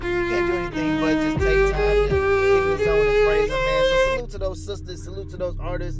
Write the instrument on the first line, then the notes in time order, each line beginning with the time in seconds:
violin
0.02 F4
0.72 D#4
1.39 G4
1.76 G#4
2.09 G4
2.78 G#4
3.48 C5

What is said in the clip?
You can't do anything but just take time to get in the zone and praise Him, man. So salute to those sisters, salute to those artists.